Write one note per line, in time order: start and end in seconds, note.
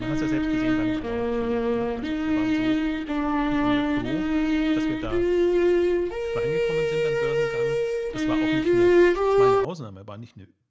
0.00 1.02 D#4
1.02 2.02 A#3
2.02 3.04 D#4
3.07 4.04 D4
4.04 5.06 D#4
5.10 6.10 F4
6.10 8.14 A#4
8.14 8.64 D#4
8.64 9.15 F4
9.15 9.65 G4